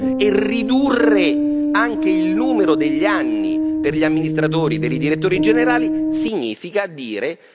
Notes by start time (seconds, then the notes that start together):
0.00 C4
0.97 D4
1.93 D#4
3.87 D#3
5.34 D#4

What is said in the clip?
E ridurre anche il numero degli anni per gli amministratori, per i direttori generali, significa dire